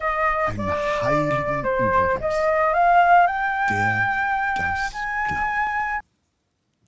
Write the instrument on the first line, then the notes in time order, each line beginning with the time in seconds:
flute
0.00 D#5
0.57 D5
1.63 C5
2.20 D#5
2.73 F5
3.26 G5
4.92 G#5